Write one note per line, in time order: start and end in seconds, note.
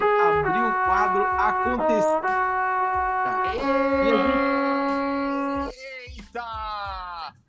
0.00 0.44 G#4
0.44 1.78 F#4
1.78 2.22 D#4
2.22 3.57 F#4
3.60 5.70 C#4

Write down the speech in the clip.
abrir o quadro Acontecer. Cara. Eita!